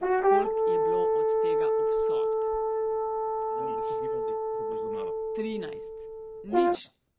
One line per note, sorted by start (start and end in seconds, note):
0.01 0.22 F#4
0.22 0.44 G4
0.44 6.48 A4
6.52 6.75 F4